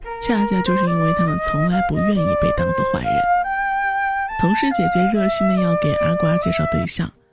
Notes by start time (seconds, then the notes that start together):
0.04 A#4
0.65 C5
0.86 D5
1.26 D#5
1.71 F5
1.93 D#5
2.15 D5
2.57 C5
3.03 F5
3.43 G5
4.28 A5
4.70 F5
5.14 E5
5.56 D5
6.42 E5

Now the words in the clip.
恰恰就是因为他们从来不愿意被当做坏人。同事姐姐热心的要给阿瓜介绍对象，